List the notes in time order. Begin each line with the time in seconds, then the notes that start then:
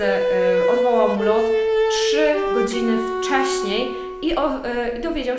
0.00 B4
1.17 A4
2.32 G4
2.72 F#4